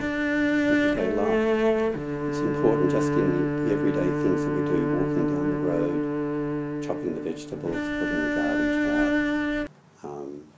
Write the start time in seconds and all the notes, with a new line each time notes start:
0.00 D4
0.97 A3
1.95 D3
7.72 D4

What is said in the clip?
everyday life, it's important just in the, the everyday things that we do, walking down the road, chopping the vegetables, putting the garbage out, um,